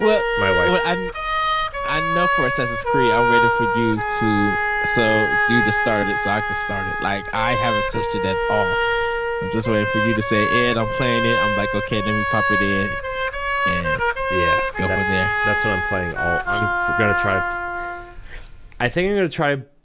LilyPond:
\new Staff \with { instrumentName = "oboe" } { \time 4/4 \tempo 4 = 106 ais'2 dis''4 cis''4~ | cis''4 ais'2 gis'4~ | gis'1~ | gis'4 c''4 ais'2~ |
ais'4 c''4 cis''4 c''4~ | c''4 cis''2 c''8 cis''8~ | cis''8 c''16 ais'16 c''4 gis'2~ | gis'8 fis'8 f'2. | }